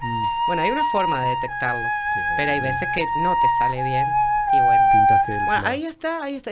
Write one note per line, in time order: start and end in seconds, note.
0.00 1.47 A#5
1.47 2.97 G#5
2.98 3.73 A#5
3.75 4.48 G#5
4.48 5.22 G5
5.22 5.59 G#5